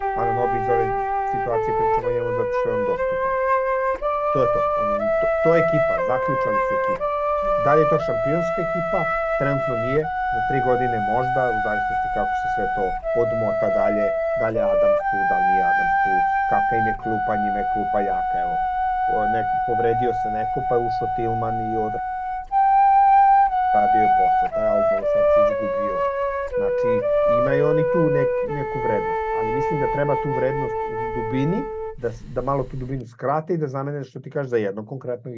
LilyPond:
\new Staff \with { instrumentName = "flute" } { \time 4/4 \tempo 4 = 60 g'4. a'8 b'4 c''4 | d''4 e''4 c''4 d''4 | e''2 fis''2~ | fis''4 e''4. d''8 g''4~ |
g''4 fis''2.~ | fis''2~ fis''8 g''4 fis''8~ | fis''8 e''8 d''8 cis''4 b'8 d''8 b'8~ | b'8 a'2.~ a'8 | }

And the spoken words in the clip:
Ano Nobi iz ove situacije pričamo o njemu zato što je on dostupan. To je to. Oni, to, to je ekipa, zaključali su ekipu. Da li je to šampionska ekipa? Trenutno nije, za tri godine možda, u zavisnosti kako se sve to odmota dalje, dalje Adams tu, da li nije Adams tu, kakva im je klupa, njima je klupa jaka, evo. Neko, povredio se neko, pa je ušao Tilman i odradio je posao, taj Albo sad se izgubio. Znači, imaju oni tu nek, neku vrednost, ali mislim da treba tu vrednost u dubini, da, da malo tu dubinu skrate i da zamene što ti kažeš za jednog konkretnog